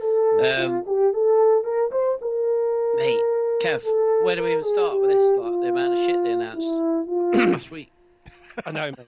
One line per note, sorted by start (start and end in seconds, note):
0.00 0.54 A4
0.57 0.84 F4
0.86 1.13 G4
1.13 1.64 A4
1.64 1.91 A#4
1.91 2.18 C5
2.21 3.83 A#4
3.83 4.36 A4
4.36 4.62 A#4
4.62 4.89 G#4
4.89 5.40 G4
5.40 6.48 F4
6.53 7.07 E4
7.07 7.61 F4